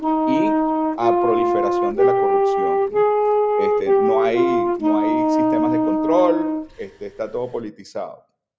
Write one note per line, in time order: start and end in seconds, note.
0.00 0.95 D#4
0.97 1.92 F4
1.94 2.89 G4
2.90 3.82 G#4
3.82 4.29 G4
4.30 4.77 F4
4.77 6.68 D#4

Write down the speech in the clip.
y a proliferación de la corrupción. ¿no? Este, no, hay, no hay sistemas de control, este, está todo politizado.